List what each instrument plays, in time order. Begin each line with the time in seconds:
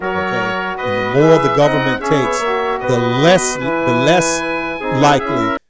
0.00 bassoon F#3, saxophone F#4, trumpet A#4, oboe C#5
0.77 bassoon B3, trumpet B4, oboe D#5
1.18 bassoon E3, saxophone G#4, oboe E5
1.60 bassoon C4, saxophone D#4, trumpet D#5, oboe F#5
1.99 bassoon C#4, saxophone G#4, trumpet C#5, oboe E5
2.21 bassoon B3
2.39 bassoon A#3, saxophone F#4
2.79 bassoon B3, trumpet B4, oboe D#5
3.22 bassoon B2
3.60 bassoon E3, saxophone E4, oboe G#5
4.80 bassoon C4, saxophone D#4, trumpet G#4
5.00 oboe F#5
5.19 bassoon C#4, saxophone E4, oboe E5
5.39 trumpet A#4